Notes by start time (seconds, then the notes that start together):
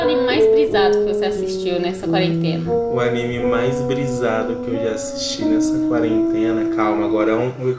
0.00 B3
0.34 A3
0.70 G#3
1.35 F#3
2.03 E3
2.67 A#3
3.39 B3
4.72 C#4
5.41 D#4
6.07 E4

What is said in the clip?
anime mais brisado que você assistiu nessa quarentena? o anime mais brisado que eu já assisti nessa quarentena. Calma, agora é um